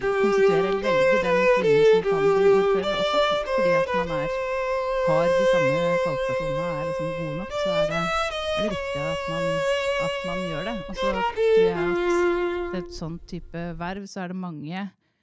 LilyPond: \new Staff \with { instrumentName = "violin" } { \time 4/4 \tempo 4 = 148 g'2 c''4 b'4 | a'4 g'2 d''4~ | d''8 c''4 b'8 c''2~ | c''1~ |
c''2~ c''8 d''4 e''8~ | e''8 dis''4 cis''2~ cis''8~ | cis''2. c''8 ais'8 | a'4 f'2. | }